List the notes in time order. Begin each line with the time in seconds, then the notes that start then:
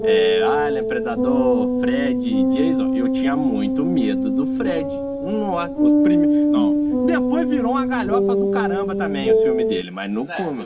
0.00 A3
1.15 B3
2.31 C4
4.63 C#4
5.76 D4
6.91 B3
8.07 G3
9.23 A3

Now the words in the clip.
É, Alien, Predador, Fred, Jason. Eu tinha muito medo do Fred. Nossa, os primeiros. Não. Depois virou uma galhofa do caramba também os filmes dele, mas no Né, come.